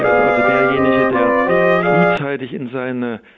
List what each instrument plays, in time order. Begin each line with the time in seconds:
0.00 tuba B3, trombone G#4, horn D5, trumpet F5
0.43 trombone G4
0.75 tuba C4, horn C5, trumpet D#5
1.11 trombone F4, horn B4, trumpet D5
1.45 tuba F3, trombone G4, horn C5, trumpet D#5
1.82 trombone G#4, horn D5, trumpet F5